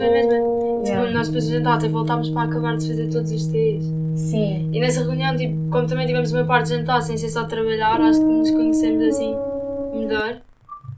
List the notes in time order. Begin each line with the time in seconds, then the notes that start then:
0.00 A#3
1.13 D#3
7.93 D#4
9.07 C#4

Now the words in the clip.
foi mesmo. Yeah. Tipo, nós depois de jantar até voltámos para acabar de fazer todos os T's. Sim, E nessa reunião, tipo, como também tivemos uma parte de jantar sem ser só trabalhar, acho que nos conhecemos assim melhor.